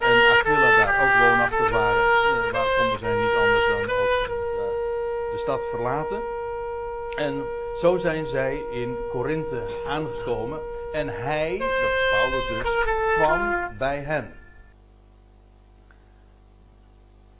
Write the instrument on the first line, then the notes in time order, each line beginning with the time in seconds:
oboe
0.00 A#4
0.44 A4
0.86 G4
1.51 A4
1.70 A#4
2.53 C5
3.02 A#4
3.87 B4
4.28 A#4
11.59 C5
12.64 A#4
12.85 A4
13.27 F4